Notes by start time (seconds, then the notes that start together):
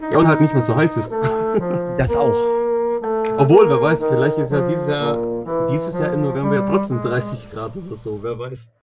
0.00 D#4
1.10 A3
1.58 F3
2.07 A#3
3.01 A3
3.50 A#3
3.98 D#3
4.50 F3
4.97 A#2
5.44 E3
5.91 F3
6.41 G3
6.88 G#3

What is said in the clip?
Ja, und halt nicht mehr so heiß ist. Das auch. Obwohl, wer weiß, vielleicht ist ja dieses Jahr, dieses Jahr im November ja trotzdem 30 Grad oder so, wer weiß.